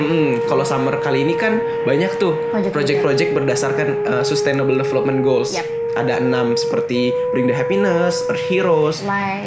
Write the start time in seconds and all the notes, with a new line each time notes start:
0.00 A#4
2.76 G#4
5.53 A#4
6.91 B4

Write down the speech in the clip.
Mm, kalau summer kali ini kan banyak tuh Project-project. berdasarkan eh, sustainable development goals. Yep. Ada enam seperti Bring the Happiness, Earth Heroes, Light.